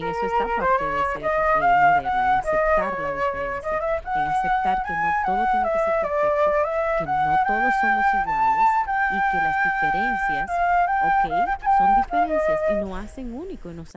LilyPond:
\new Staff \with { instrumentName = "flute" } { \time 4/4 \tempo 4 = 149 ais'4. c''8 cis''4 dis''4 | f''4 fis''4 dis''4 cis''4~ | cis''4 dis''8 e''8 fis''2 | gis''4 fis''4 e''4 d''4~ |
d''8 e''4 fis''4 g''4.~ | g''8 a''4. g''2~ | g''2 f''4 g''4 | f''8 g''16 gis''16 g''4 f''8 dis''4. | }